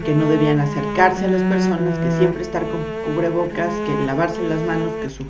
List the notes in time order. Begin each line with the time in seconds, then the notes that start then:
0.01 A3
0.57 G#3
1.17 F#3
1.75 E3
2.33 A3
3.50 G#3
4.08 A3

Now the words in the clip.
que no debían acercarse a las personas, que siempre estar con cubrebocas, que lavarse las manos, que su